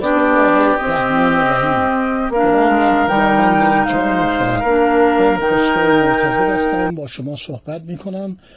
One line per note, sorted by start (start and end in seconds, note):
0.00 0.77 B3
0.00 0.78 D4
0.00 2.32 G4
0.00 0.77 D5
0.77 2.33 C4
0.77 2.29 C4
0.77 2.31 D#5
2.29 2.68 A#3
2.29 3.10 D4
2.29 3.86 A#4
2.29 3.08 F5
2.69 3.07 G#3
3.08 3.86 G3
3.08 4.64 D#4
3.08 3.84 G5
3.84 4.63 G#3
3.84 4.59 C5
3.84 5.38 F5
4.59 5.38 A#3
4.59 6.90 A#4
4.67 5.40 D4
5.38 6.90 D#3
5.38 6.90 D#4
5.38 6.90 G5